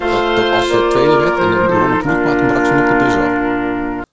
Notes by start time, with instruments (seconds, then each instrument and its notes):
0.00 bassoon A3, clarinet F4, oboe C5, flute F5
0.69 bassoon A#3, flute D5
1.02 oboe A#4
1.37 bassoon F3, flute C5
1.69 clarinet D#4, oboe A4
2.01 bassoon A#2, clarinet D4, oboe F4, flute A#4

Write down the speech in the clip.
Dat, dat als ze tweede werd en er won een ploegmaat, dan brak ze nog de bus af.